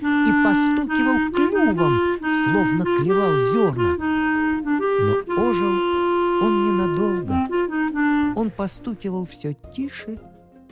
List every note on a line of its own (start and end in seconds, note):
0.00 0.86 D4
0.86 1.30 D#4
1.31 1.51 F4
1.51 1.73 D#4
1.74 2.18 F4
2.19 2.82 D#4
2.82 3.04 F4
3.06 3.72 G4
3.75 3.97 F4
3.97 4.62 D#4
4.62 4.79 D4
4.79 5.23 G4
5.27 7.25 F4
7.25 7.47 C4
7.49 7.68 F4
7.68 7.90 D#4
7.91 8.35 D4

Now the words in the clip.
и постукивал клювом, словно клевал зерна. Но ожил он ненадолго. Он постукивал все тише